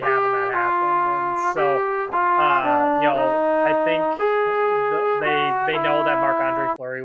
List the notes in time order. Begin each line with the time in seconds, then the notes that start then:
0.02 G4
0.53 F4
1.56 G4
2.12 F4
2.63 D4
3.16 D#4
4.19 G#4
5.24 F#4
5.73 E4